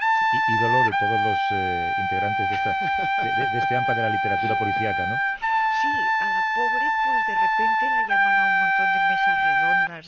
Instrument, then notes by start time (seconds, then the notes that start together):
trumpet
0.00 A5
0.91 G5
5.41 A5
8.08 G5